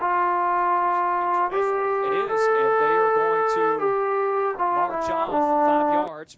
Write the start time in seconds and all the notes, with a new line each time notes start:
0.00 F4
1.51 G4
2.28 A4
3.79 G4
4.57 F4
4.89 E4
5.31 D4